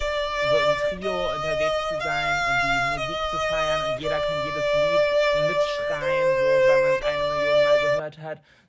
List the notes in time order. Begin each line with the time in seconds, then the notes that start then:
0.00 D5
1.01 D#5
2.00 F5
2.97 D#5
4.03 D5
6.01 C5
7.01 D5